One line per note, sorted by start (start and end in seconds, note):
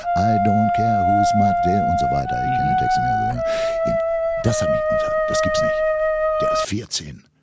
0.00 2.21 F5
2.21 3.32 F#5
3.34 4.43 E5
4.43 6.65 D#5